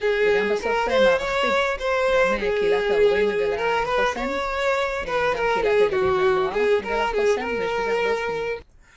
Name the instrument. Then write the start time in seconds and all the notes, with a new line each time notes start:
violin
0.00 G#4
0.61 A#4
0.89 C5
1.18 C#5
1.79 C5
2.39 G#4
3.57 A#4
3.85 B4
4.17 C#5
5.06 B4
5.35 A#4
5.63 G#4
5.91 F#4
6.53 G#4
6.83 A#4
7.13 G#4
7.40 A#4